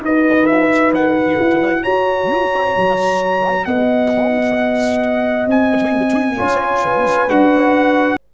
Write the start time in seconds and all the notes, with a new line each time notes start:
0.00 D#4 F#4 B4 D#5
0.46 E5
0.94 F#5
1.38 E4
1.82 F#4 C#5 A#5
2.76 F#3
3.65 B3 D#5 F#5
5.46 C4 G#5
6.37 C#4 F4 C#5
6.83 B4
7.28 D4 F#4 F#5